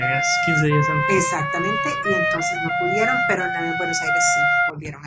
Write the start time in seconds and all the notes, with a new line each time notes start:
0.00 F5
0.70 C5
1.36 C#5
2.03 D#5
2.38 F5
2.54 F#5
2.68 F5
3.39 F#5
4.05 F5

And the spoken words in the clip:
hagas 15 días antes. Exactamente, y entonces no pudieron, pero en Buenos Aires sí, volvieron